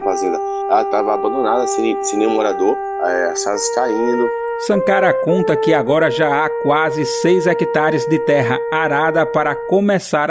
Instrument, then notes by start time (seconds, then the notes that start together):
horn
0.00 G4
3.52 A#4
4.71 C5
5.28 A4
5.86 A#4